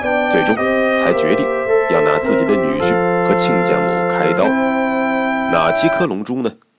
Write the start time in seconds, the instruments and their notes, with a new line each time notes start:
0.00 tuba B3, trombone D4, horn D5, trumpet G5
0.56 tuba C4, trombone G4, horn C5, trumpet D#5
1.11 tuba A#3, trumpet E5
1.65 tuba A3, trombone A4
2.22 tuba C4, trombone A#4
2.47 trombone G4
2.78 tuba F3, trombone A4, trumpet F5
4.41 tuba C4, trombone E4, trumpet G5
5.51 tuba C#4, horn E5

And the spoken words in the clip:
最终才决定要拿自己的女婿和亲家母开刀。哪七颗龙珠呢？